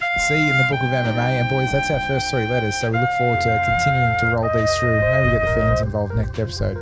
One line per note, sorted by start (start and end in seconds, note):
0.00 0.72 F5
0.72 2.91 G5
2.93 4.39 F5
4.42 5.83 D#5